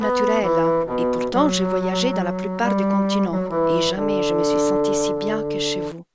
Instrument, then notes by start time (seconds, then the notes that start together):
bassoon
0.00 B3
0.42 E3
0.86 B2
1.34 F#3
2.62 G3
3.31 F#3
3.49 E3
3.96 D3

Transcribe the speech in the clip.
naturelle. Et pourtant, j'ai voyagé dans la plupart des continents, et jamais je me suis senti si bien que chez vous.